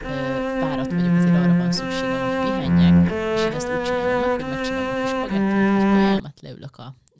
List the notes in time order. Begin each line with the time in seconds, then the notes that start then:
0.03 C4
0.89 F3
1.76 C4
2.64 F2
3.09 A3
3.52 B3
4.40 C4
5.29 G3